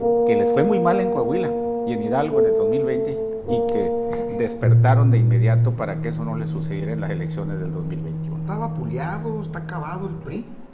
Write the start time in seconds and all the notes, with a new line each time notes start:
0.00 A#3
2.29 A3
3.47 A#3
4.62 A#2
5.74 D#3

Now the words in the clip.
que les fue muy mal en Coahuila y en Hidalgo en el 2020 y que despertaron de inmediato para que eso no le sucediera en las elecciones del 2021. ¿Está vapuleado, está acabado el PRI